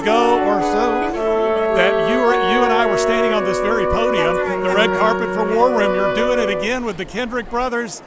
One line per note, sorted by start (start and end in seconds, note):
0.00 1.14 D4
0.00 0.56 F#4
0.00 0.56 A4
0.00 1.15 F#5
0.56 1.11 G#4
0.56 1.12 B4
1.12 2.22 A3
1.12 1.67 A4
1.12 3.90 C#5
1.12 2.25 E5
1.69 2.24 G4
2.22 3.33 A#3
2.22 6.69 F#4
2.22 2.80 F#5
2.80 3.35 E5
3.35 4.46 B3
3.35 4.46 D5
3.90 4.45 B4
4.45 5.57 F#3
4.45 5.56 A#4
4.45 5.57 C#5
5.57 6.68 B3
5.57 6.69 B4
5.57 6.69 D5